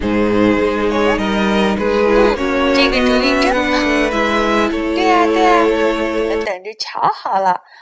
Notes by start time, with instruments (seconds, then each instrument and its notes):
0.00 cello G#2, viola D#4, violin G#4 C5
0.58 cello G#3
0.90 violin C#5
1.17 cello G3, violin A#4 D#5
1.77 cello G#3, violin G#4 B4
2.05 viola E4
2.34 cello A#3, viola C#4, violin F#4 C#5
2.92 cello B3, viola B3, violin D#5
3.22 viola C#4, violin E5
3.50 viola D4, violin B4 F#5
3.83 cello A3
4.11 cello G#3, viola E4, violin E5
4.71 cello A3, violin A4 C#5